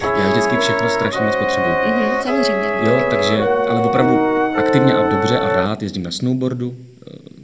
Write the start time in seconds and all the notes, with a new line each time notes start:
0.00 C#4 E4 G#4 C#5
0.55 A#4
1.11 F#4 C5 D#5
2.26 G#4 C#5 E5
2.83 B3
3.37 A#3 F#4 F#5
3.94 D#4 A#4
4.54 A4 C5
5.10 C#4 C#5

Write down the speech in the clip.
Já vždycky všechno strašně moc potřebuju. Mm-hmm, samozřejmě. No, jo, tak. takže, ale opravdu aktivně a dobře a rád jezdím na snowboardu, eh,